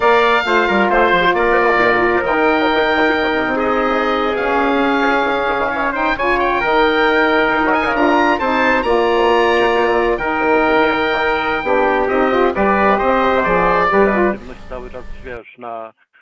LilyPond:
<<
  \new Staff \with { instrumentName = "oboe" } { \time 4/4 \tempo 4 = 134 f''2 c''4 d''4~ | d''4 g''2. | dis''4.~ dis''16 f''2~ f''16~ | f''4~ f''16 g''8 gis''8 g''4.~ g''16~ |
g''4~ g''16 gis''8 ais''4 a''4 ais''16~ | ais''2~ ais''8. g''4~ g''16~ | g''2. dis''4 | d''4 dis''4 d''2 | }
  \new Staff \with { instrumentName = "trumpet" } { \time 4/4 d''4 c''8 ais'8 c''4 ais'4~ | ais'1 | gis'1~ | gis'8. cis''8 c''8 cis''4 ais'4~ ais'16~ |
ais'2~ ais'8. c''4 d''16~ | d''2~ d''8. ais'4~ ais'16~ | ais'2 g'2 | b'4 c''2 b'4 | }
  \new Staff \with { instrumentName = "saxophone" } { \time 4/4 ais'4 f'2.~ | f'4 dis'2.~ | dis'4.~ dis'16 cis'2~ cis'16~ | cis'4~ cis'16 dis'8 f'4 dis'4~ dis'16~ |
dis'4.~ dis'16 f'4 dis'4 f'16~ | f'2~ f'8. dis'4~ dis'16~ | dis'2 d'4 dis'8 f'8 | g'2 gis'4 g'8 f'8 | }
  \new Staff \with { instrumentName = "bassoon" } { \time 4/4 ais4 a8 g8 a8 f8 ais4 | ais,4 dis2~ dis8. c'16~ | c'4.~ c'16 cis'2~ cis'16~ | cis'4.~ cis'16 cis4 dis4~ dis16~ |
dis8. dis'4 d'4 c'4 ais16~ | ais2~ ais8. dis4~ dis16~ | dis2 b4 c'4 | g4 c'4 f4 g4 | }
>>